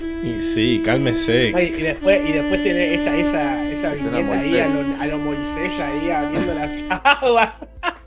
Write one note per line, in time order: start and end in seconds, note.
0.00 2.00 E4
2.00 3.98 D4
3.98 4.98 C#4
4.98 6.98 D4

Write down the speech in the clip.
y sí, cálmese. Ay, y después, y después tiene esa, esa, esa viñeta ahí a lo, a lo Moisés ahí abriendo las aguas.